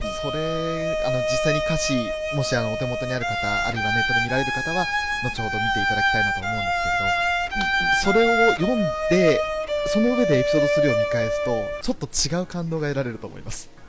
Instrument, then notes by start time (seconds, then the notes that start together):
violin
0.00 D#5
3.20 F5
3.75 G5
4.28 G#5
5.36 G5
6.41 F5
7.50 G5
8.04 F5
8.60 D#5
9.67 D5